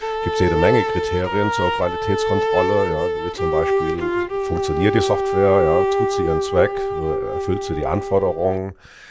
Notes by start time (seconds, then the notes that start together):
0.01 A4
1.24 A#4
1.81 A4
3.37 G4
3.99 F4
4.29 G4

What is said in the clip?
gibt es jede Menge Kriterien zur Qualitätskontrolle, ja, wie zum Beispiel funktioniert die Software, ja, tut sie ihren Zweck, äh, erfüllt sie die Anforderungen,